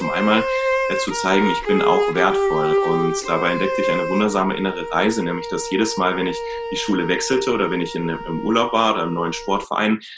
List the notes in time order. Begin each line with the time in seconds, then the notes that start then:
0.00 C5
1.09 A#4
1.65 G#4
2.15 G4
3.23 C5
4.26 A#4